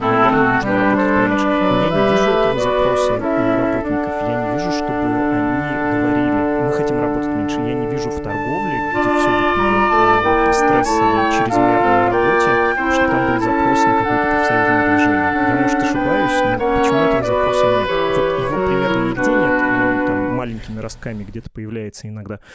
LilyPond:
<<
  \new Staff \with { instrumentName = "flute" } { \time 4/4 \tempo 4 = 94 a'4 b'8 c''8 d''4 e''4 | d''4 e''4 fis''2~ | fis''1~ | fis''4 a''2 ais''8 a''8 |
g''4 a''8 g''8 f''4 g''4~ | g''4 a''4 fis''2~ | fis''4 g''4 fis''8 e''8 d''4 | cis''2 b'2 | }
  \new Staff \with { instrumentName = "oboe" } { \time 4/4 e'8 fis'8 g'8 a'8 b'2~ | b'4 a'2.~ | a'1~ | a'2 d''2~ |
d''4 cis''4 a'4 d''4 | c''8 ais'8 a'2.~ | a'4 b'4 cis''4 b'4~ | b'4 ais'4 fis'2 | }
  \new Staff \with { instrumentName = "clarinet" } { \time 4/4 c'4 d'2 g'4 | fis'4 e'4 d'2~ | d'1~ | d'2 f'2 |
e'8 d'8 e'4 f'2 | e'2 d'2~ | d'2 cis'4 fis'4 | g'4 fis'8 e'8 d'2 | }
  \new Staff \with { instrumentName = "bassoon" } { \time 4/4 a4 g4. fis8 g8 a8 | b4 cis'4 d'2 | d1~ | d2 d'4 g8 a8 |
ais4 a4 d'8 c'8 ais4 | c'4 cis'4 d'2 | cis'4 b4 ais4 b4 | e4 fis4 b,2 | }
>>